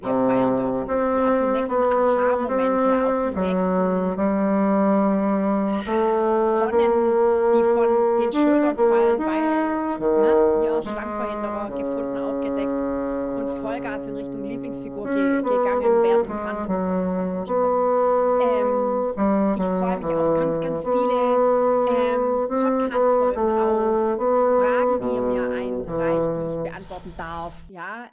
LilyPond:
\new Staff \with { instrumentName = "bassoon" } { \time 4/4 \tempo 4 = 72 c4 c'4 b4 c'4 | fis4 g2 a4 | ais2 d'8 ais8 dis'4 | dis4 gis4 cis2~ |
cis2 cis'8 b8 ais8 gis8 | fis4 b2 g8 fis8 | e4 b2 c'8 b8 | a4 b4 b,4 e4 | }